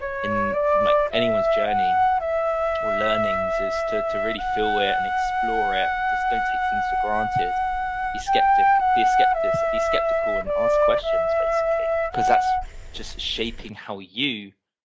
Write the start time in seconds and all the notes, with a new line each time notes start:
0.00 C#5
0.53 D5
1.11 E5
1.65 F#5
2.19 E5
4.37 F#5
8.26 G5
8.79 F#5
9.34 E5
10.45 D5
11.02 E5
12.10 F#5